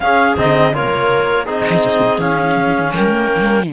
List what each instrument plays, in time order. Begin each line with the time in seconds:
0.00 cello C#4, trombone C#4, clarinet G#4 F5
0.36 cello C4, trombone D#4, clarinet D#5
0.73 cello A#3, trombone F4, clarinet A#4 C#5
1.45 cello C4, trombone D#4, clarinet G#4 D#5
2.19 cello C#4, trombone C#4, clarinet F5
2.94 cello A#3, clarinet A#4 G5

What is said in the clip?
これはあの排除しなあければいけない。あなるほどはい。ね、ええ。